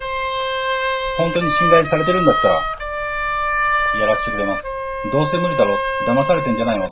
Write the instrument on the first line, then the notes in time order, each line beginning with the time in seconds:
oboe
0.00 C5
1.40 D5
1.83 D#5
2.79 D5
4.63 C5